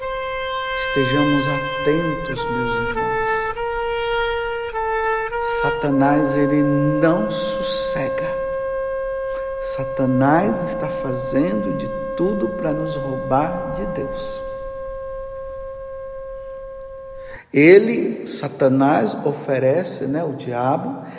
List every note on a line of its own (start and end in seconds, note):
0.00 2.35 C5
2.36 2.95 A#4
2.95 3.53 A4
3.55 4.72 A#4
4.72 5.30 A4
5.30 5.89 A#4
5.89 17.36 C5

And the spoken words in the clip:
Estejamos atentos, meus irmãos. Satanás ele não sossega. Satanás está fazendo de tudo para nos roubar de Deus. Ele, Satanás, oferece, né, o diabo,